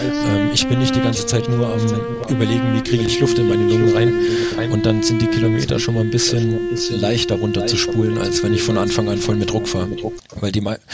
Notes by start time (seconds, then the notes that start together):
0.00 D4
0.58 C4
1.14 A#3
2.28 C4
2.85 F4
4.52 E4
5.67 F4